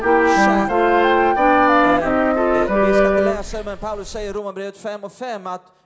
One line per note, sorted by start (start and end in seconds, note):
0.00 0.35 A#3
0.00 0.69 E4
0.00 0.67 G4
0.00 0.69 G5
0.35 0.68 G3
0.67 1.34 A3
0.67 1.36 F4
0.67 1.34 C5
0.67 1.02 F5
1.02 1.67 G5
1.35 2.02 B3
1.35 2.02 D4
1.35 2.00 D5
1.67 2.01 F5
2.00 2.67 C4
2.00 2.35 D#4
2.00 2.33 G4
2.00 2.68 D#5
2.35 2.68 F4
2.35 2.66 A4
2.66 3.34 G3
2.66 3.38 G4
2.66 3.32 B4
2.66 3.35 D5